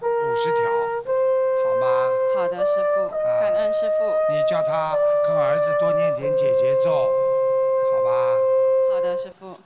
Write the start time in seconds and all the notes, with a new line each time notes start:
0.01 A#4
1.05 C5
2.57 D5
3.11 D#5
4.91 D5
6.21 C5